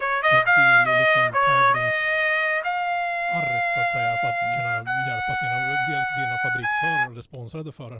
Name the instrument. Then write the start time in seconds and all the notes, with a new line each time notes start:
trumpet
0.00 C#5
0.22 D#5
0.46 F5
0.85 D#5
1.33 C#5
1.74 D#5
2.64 F5
4.85 F#5
6.62 G#5